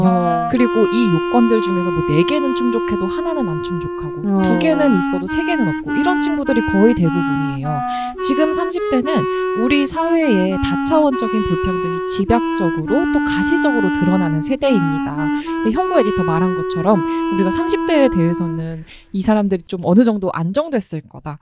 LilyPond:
\new Staff \with { instrumentName = "clarinet" } { \time 4/4 \tempo 4 = 103 ais4 f'2.~ | f'2.~ f'8 dis'8 | cis'4 dis'4 d'4 dis'4 | cis'4 b4 fis'4 gis'8 fis'8~ |
fis'4 e'8 dis'8 cis'4 fis'4~ | fis'4 e'4 d'2~ | d'4 cis'4 d'8 e'8 fis'4~ | fis'4 e'2. | }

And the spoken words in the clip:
어. 그리고 이 요건들 중에서 뭐 네 개는 충족해도 하나는 안 충족하고 어. 두 개는 있어도 세 개는 없고 이런 친구들이 거의 대부분이에요. 지금 30대는 우리 사회의 다차원적인 불평등이 집약적으로 또 가시적으로 드러나는 세대입니다. 근데 형구 에디터 말한 것처럼 우리가 30대에 대해서는 이 사람들이 좀 어느 정도 안정됐을 거다.